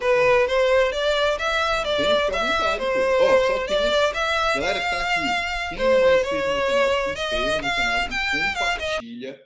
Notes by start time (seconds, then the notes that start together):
0.00 B4
0.47 C5
0.91 D5
1.38 E5
1.84 D5
2.32 E5
2.78 C5
3.67 D5
4.14 E5
4.60 F5
5.78 C5
6.23 C#5
7.15 D#5
7.62 F5
8.10 G5
8.55 F5
8.79 D#5